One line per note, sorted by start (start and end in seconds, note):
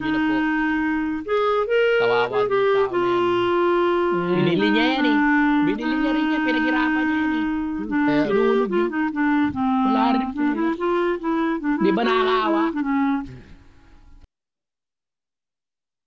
0.00 1.23 D#4
1.25 1.66 G#4
1.66 2.29 A#4
2.30 2.48 G#4
2.48 2.89 G4
2.90 4.55 F4
4.55 4.94 D#4
4.94 5.77 D4
5.79 7.86 D#4
7.87 8.26 D4
8.26 8.68 G4
8.68 8.89 F4
8.89 9.09 D#4
9.12 9.51 D4
9.51 10.33 C4
10.33 10.54 D4
10.54 10.75 E4
10.77 11.19 F4
11.19 11.60 E4
11.60 11.76 D4
11.76 11.97 E4
12.00 12.41 F#4
12.41 12.72 E4
12.72 12.81 D4
12.81 13.22 C#4